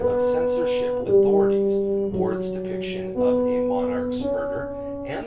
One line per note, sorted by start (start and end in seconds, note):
0.00 1.05 B3
1.07 2.12 G3
2.12 3.15 F#3
3.15 4.20 B3
4.20 5.23 C#4